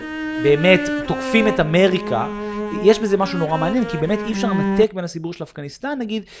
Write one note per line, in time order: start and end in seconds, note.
0.00 0.53 D#4
0.53 1.05 D4
1.05 1.59 C4
1.59 3.21 G#3
3.22 3.49 C#4
3.50 3.77 C4
3.77 4.04 A#3
4.05 4.32 G#3
4.33 4.84 G3